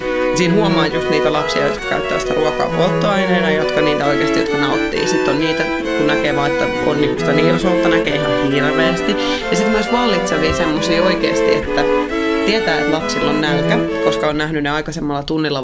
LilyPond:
<<
  \new Staff \with { instrumentName = "violin" } { \time 4/4 \tempo 4 = 134 b'4. cis''8 dis''4 e''4 | fis''8 e''8 dis''4 cis''2 | d''4 e''4 fis''8 g''8 a''4 | g''4 fis''8 g''8 fis''2 |
e''4 c''4 d''4 e''4~ | e''8 f''16 g''16 f''2 e''4 | d''4 c''4 b'4 e''4 | fis''4 e''4 d''4 cis''4 | }
  \new Staff \with { instrumentName = "violin" } { \time 4/4 fis'4 gis'8 ais'8 b'2 | cis''4 b'2 ais'4 | b'4 a'2 b'4~ | b'4 c''4 b'4. a'8 |
gis'4 a'4 g'2~ | g'4 c''4 d''4. c''8 | b'4 a'4 gis'4 a'4~ | a'4 b'4 a'8 gis'8 a'4 | }
  \new Staff \with { instrumentName = "viola" } { \time 4/4 dis'4 e'4 fis'4 gis'4 | fis'2 gis'4 fis'4~ | fis'4 e'4 d'8 e'8 fis'4 | e'2. dis'4 |
b4 e'4 d'4 c'4 | d'4 a'4 g'2 | e'2 d'4 e'4 | d'4 b4 e'2 | }
  \new Staff \with { instrumentName = "cello" } { \time 4/4 b4 e4 b4 ais8 gis8 | ais4 b4 e4 fis4 | b4 cis'4 d'4 dis'4 | e'4 a4 b4 b,4 |
e4 a4 b4 c'4 | b4 a4 b4 c'4 | gis4 a4 b4 cis'4 | d'4 gis4 e4 a4 | }
>>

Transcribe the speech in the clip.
Siinä huomaa just niitä lapsia, jotka käyttää sitä ruokaa polttoaineena, jotka niitä oikeasti, jotka nauttii. Sitten on niitä, kun näkee vaan, että on niinku sitä nirsoutta, näkee ihan hirveästi. Ja sitten myös vallitsevia semmoisia oikeasti, että tietää, että lapsilla on nälkä, koska on nähnyt ne aikaisemmalla tunnilla